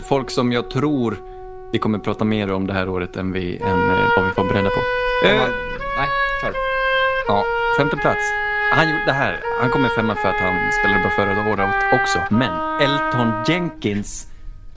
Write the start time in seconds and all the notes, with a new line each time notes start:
0.00 F#4
3.60 A#4
4.36 B4
5.79 C#5
6.53 C5
7.24 A#4
7.95 G#4
9.42 A#4
10.15 G#4
11.57 G4
12.31 D#4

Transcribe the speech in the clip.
Folk som jag tror vi kommer prata mer om det här året än, vi, än eh, vad vi var beredda på. Om Eh, man, nej, kör. Ja, femte plats. Han gjorde det här. Han kom med femma för att han spelade bra förra året också. Men Elton Jenkins